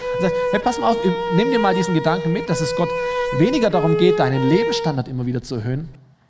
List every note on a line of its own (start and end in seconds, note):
0.00 0.62 B4
0.62 2.46 A#4
2.46 3.70 B4
3.71 4.33 G#4
4.33 4.95 A#4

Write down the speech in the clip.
Und sagst, hey, pass mal auf, nimm dir mal diesen Gedanken mit, dass es Gott weniger darum geht, deinen Lebensstandard immer wieder zu erhöhen,